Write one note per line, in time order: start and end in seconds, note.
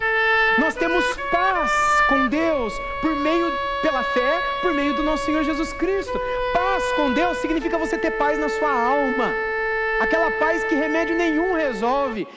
0.00 0.73 A4
0.76 1.14 B4
1.17 1.54 C#5
1.54 2.30 D5
2.31 6.06 C#5
6.06 7.58 B4
7.60 12.16 A4